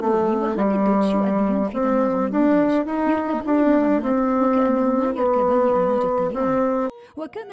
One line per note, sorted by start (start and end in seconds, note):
0.00 0.55 A3
0.55 1.70 G3
1.73 2.30 C4
2.31 2.85 D4
2.85 3.43 D#4
3.45 4.02 D4
4.02 5.15 C4
5.15 6.30 B3
6.34 6.90 C4